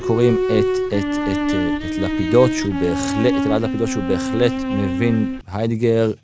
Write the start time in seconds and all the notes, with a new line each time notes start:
0.00 F#4
0.92 D4
1.80 D#4
2.70 C#4
3.60 C4